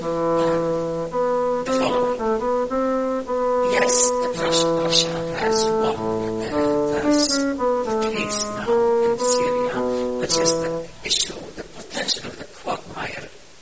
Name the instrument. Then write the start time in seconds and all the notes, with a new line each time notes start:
bassoon
0.00 E3
1.10 B3
1.65 C4
1.87 B3
2.18 A3
2.39 B3
2.69 C4
3.26 B3
4.34 E3
5.39 A3
5.92 A2
6.49 D3
7.01 D4
7.28 C#4
7.57 B3
7.84 A3
8.12 G#3
8.65 A#3
9.17 B3
9.71 B2
10.29 E3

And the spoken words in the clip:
um, the following. Yes, Russia, Russia has won uh, the, the case now in Syria, but just the issue, the potential of the quagmire